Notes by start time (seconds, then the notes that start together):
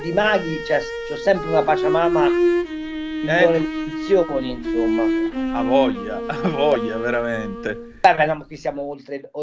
0.00 A#4
1.35 G#4
1.68 F#4
2.01 F4
2.64 D#4
4.64 E4
5.33 C4
5.94 A#3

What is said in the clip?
di maghi, c'è, c'ho sempre una pacciamama in Eh. buone condizioni, insomma. A voglia, a voglia, veramente. Vabbè, no, qui siamo oltre,